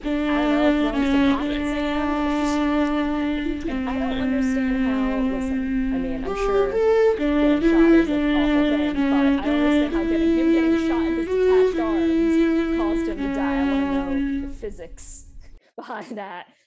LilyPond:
\new Staff \with { instrumentName = "viola" } { \time 4/4 \tempo 4 = 132 d'2 cis'4 d'4~ | d'1 | c'1~ | c'4.~ c'16 g'4 a'4 d'16~ |
d'8. e'4 d'2 cis'16~ | cis'8. d'4 e'2~ e'16~ | e'8. fis'4 e'2~ e'16~ | e'4 cis'2. | }